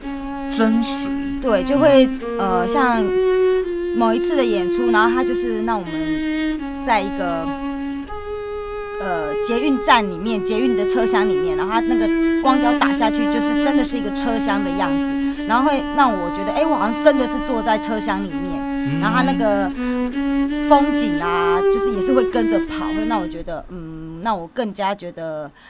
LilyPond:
\new Staff \with { instrumentName = "viola" } { \time 4/4 \tempo 4 = 82 cis'2 c'4 ais4 | fis'4 f'2. | dis'4 cis'2 gis'4~ | gis'2 fis'2 |
e'4 d'8 cis'16 d'4~ d'16 cis'4~ | cis'4 d'2.~ | d'4 cis'2 b8 cis'8 | d'4 g'4 fis'8 e'8 dis'4 | }